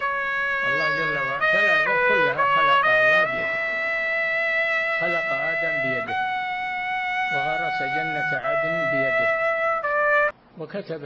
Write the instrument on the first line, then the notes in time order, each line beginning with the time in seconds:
trumpet
0.00 C#5
1.39 D#5
1.86 B4
2.36 C#5
2.82 D#5
3.25 E5
6.07 F#5
8.42 E5
9.82 D5